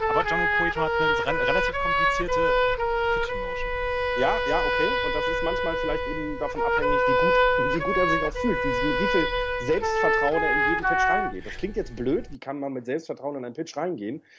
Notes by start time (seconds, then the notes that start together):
0.00 A4
0.24 G#4
0.75 A#4
1.27 B4
1.72 C#5
2.27 B4
2.78 A#4
3.27 B4
6.56 A#4
6.81 B4
7.79 C#5
8.34 B4
9.81 A4
10.32 G#4
10.82 F#4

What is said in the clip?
Aber Johnny Cueto hat eine relativ komplizierte Pitching Motion. Ja, ja, okay. Und das ist manchmal vielleicht eben davon abhängig, wie gut, wie gut er sich auch fühlt, wie, wie viel Selbstvertrauen er in jeden Pitch reingeht. Das klingt jetzt blöd, wie kann man mit Selbstvertrauen in einen Pitch reingehen?